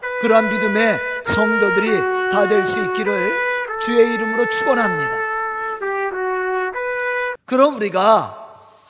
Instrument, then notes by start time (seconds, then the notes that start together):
trumpet
0.02 B4
1.25 A#4
1.86 F#4
3.05 B4
3.68 A4
5.81 G4
6.12 F#4
6.73 B4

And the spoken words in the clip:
그러한 믿음의 성도들이 다 될 수 있기를 주의 이름으로 축원합니다. 그럼 우리가